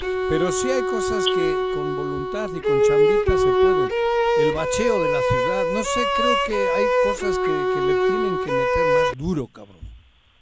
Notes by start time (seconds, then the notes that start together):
0.01 F#4
2.63 G#4
3.26 F#4
3.90 A#4
4.57 B4
5.83 C#5
6.51 B4
7.20 F#4
8.47 B4